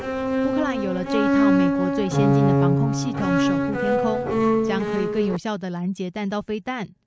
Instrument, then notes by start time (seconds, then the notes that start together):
double bass
0.00 C4
1.04 C#4
2.11 C#3
3.20 C#4
3.73 B3
4.30 A3
4.78 G#3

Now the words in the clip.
乌克兰有了这一套美国最先进的防空系统，守护天空，将可以更有效地拦截弹道飞弹，